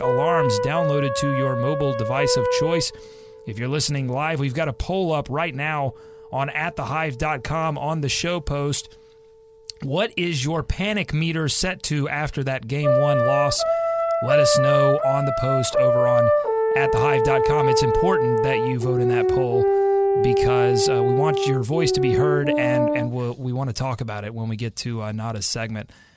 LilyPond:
\new Staff \with { instrumentName = "horn" } { \time 4/4 \tempo 4 = 83 b'4 cis''2 b'4 | a'1~ | a'1~ | a'1~ |
a'4.~ a'16 d''4 e''4 d''16~ | d''8. e''4 d''4 a'4~ a'16~ | a'2 fis'4 g'4~ | g'2 fis'4 d'4 | }